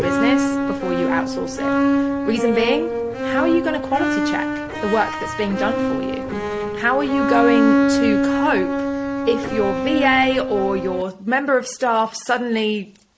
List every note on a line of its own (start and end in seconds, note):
0.00 0.79 C#4
0.79 1.55 C4
1.55 2.34 C#4
2.35 3.13 A#3
3.13 3.91 C4
3.91 4.70 D4
4.72 5.50 D#4
5.51 6.30 C4
6.31 7.07 G#3
7.07 9.44 C#4
9.46 11.02 C4